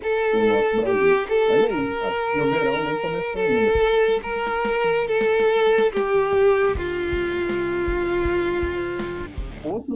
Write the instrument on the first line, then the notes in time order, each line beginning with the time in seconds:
violin
0.02 A4
0.85 G4
1.28 A4
1.69 A#4
3.35 A4
4.23 A#4
5.07 A4
5.92 G4
6.77 F4